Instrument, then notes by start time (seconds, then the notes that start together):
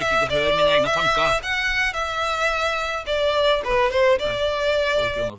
violin
0.00 E5
0.29 D5
0.85 E5
1.42 F#5
1.93 E5
3.06 D5
3.64 B4
3.90 C5
4.18 D5